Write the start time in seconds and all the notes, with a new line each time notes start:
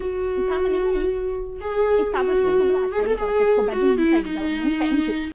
0.00 F#4
1.60 G#4
2.13 F#4
2.92 G#4
3.06 A4
3.17 G#4
3.72 F#4
3.97 E4
4.25 D#4